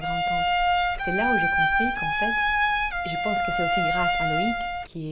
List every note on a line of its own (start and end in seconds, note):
0.00 0.97 F5
0.99 1.95 G5
1.95 2.91 G#5
2.91 4.84 F5